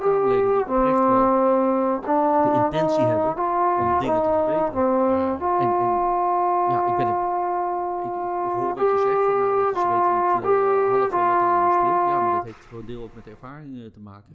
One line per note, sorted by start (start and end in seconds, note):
0.00 0.66 G4
0.66 2.01 C4
2.06 2.71 D4
2.71 3.36 D#4
3.36 4.04 F4
4.05 4.72 D#4
4.72 5.39 C4
5.39 8.76 F4
8.76 9.75 G4
9.75 10.42 F4
10.44 11.11 G4
11.11 12.46 F4